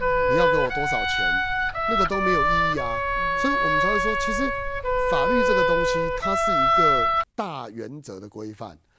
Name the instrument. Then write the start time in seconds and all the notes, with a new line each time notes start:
oboe
0.00 B4
0.69 F#5
1.73 E5
2.11 D5
2.76 C#5
4.83 B4
6.21 E5